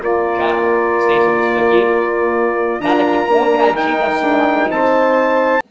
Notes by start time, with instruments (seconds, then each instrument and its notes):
0.00 bassoon A#3, horn A#3, saxophone F4, trumpet D5
2.78 bassoon D4, horn F4, saxophone A#4, trumpet A#5
3.27 bassoon A#3, horn D4
3.75 bassoon D#4, horn D#4, trumpet G5
4.21 bassoon D4
4.70 bassoon C4, saxophone C5, trumpet A5